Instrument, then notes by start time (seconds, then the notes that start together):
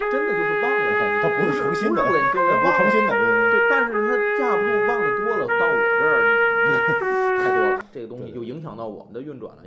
trumpet
0.00 G#4
1.96 C#5
2.36 C5
3.10 A#4
3.92 G#4
5.48 A#4
7.01 F#4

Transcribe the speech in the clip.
真的就是忘了给你，他不是诚心的，对对，忘诚心的，对对。但是他架不住忘的多了，到我这儿就太多了，这个东西就影响到我们的运转了。